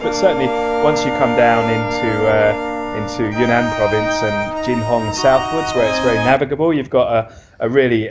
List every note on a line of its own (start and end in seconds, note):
0.00 3.33 A#3
0.00 3.33 D4
0.00 5.14 A#4
0.00 3.30 F5
3.30 5.74 D#4
3.30 5.15 D#4
3.30 4.52 G5
4.56 5.76 A#5
5.14 5.74 F#4
5.14 6.35 D#5
5.74 6.35 C4
5.74 6.35 D#4
5.74 6.37 G#5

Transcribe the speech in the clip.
But certainly once you come down into uh, into Yunnan province and Jinghong southwards, where it's very navigable, you've got a, a really